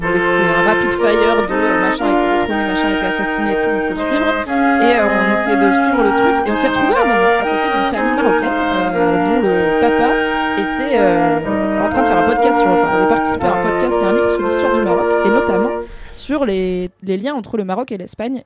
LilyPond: <<
  \new Staff \with { instrumentName = "flute" } { \time 4/4 \tempo 4 = 121 c''2 d''4 dis''4 | f''4 g''2. | dis''4 f''4 dis''4 f''4 | g''4 gis''8 g''8 f''4 g''4 |
gis''4 f''2 g''4~ | g''2 f''4 dis''4 | f''2 g''4 f''8 dis''8 | d''4 c''4 d''2 | }
  \new Staff \with { instrumentName = "oboe" } { \time 4/4 a'2 ais'4 a'4 | ais'1 | c''4 gis'2. | ais'4 c''4 d''4 dis''4 |
gis'8 ais'8 c''4 ais'2~ | ais'1 | c''4 ais'2 a'4 | ais'4 c''4 ais'2 | }
  \new Staff \with { instrumentName = "clarinet" } { \time 4/4 f'2. dis'4 | f'4 dis'2.~ | dis'4 cis'4 gis4 cis'4~ | cis'4 dis'4 ais'2 |
dis'2 d'4 dis'4~ | dis'2 d'4 dis'4~ | dis'4 d'4 dis'4 f'4~ | f'1 | }
  \new Staff \with { instrumentName = "bassoon" } { \time 4/4 f2 ais4 c'4 | d'4 dis'2 dis4 | gis4 cis'4 c'4 cis'4 | ais4 gis4 ais4 dis'8 cis'8 |
c'8 ais8 gis4 ais4 dis4~ | dis2 ais4 g4 | a4 ais4 dis4 f4 | ais4 a4 ais2 | }
>>